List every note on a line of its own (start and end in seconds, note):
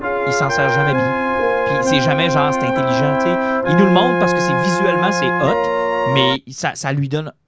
0.00 0.90 C#4
0.00 2.73 F4
0.00 0.46 G#4
0.00 0.48 F5
0.46 0.90 A#4
0.46 0.93 G5
0.90 1.35 C4
0.90 5.45 C5
0.90 1.84 G#5
1.39 1.82 A#3
1.82 3.64 C4
1.82 3.64 G5
2.74 3.63 E4
3.63 5.45 F3
3.63 6.36 F4
3.63 5.46 G#5
5.45 6.36 A#3
5.45 6.36 C#5
5.45 6.36 A#5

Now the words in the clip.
il s'en sert jamais bien. Puis c'est jamais genre, c'est intelligent, tu sais. Il nous le montre parce que c'est visuellement, c'est hot, mais ça, ça lui donne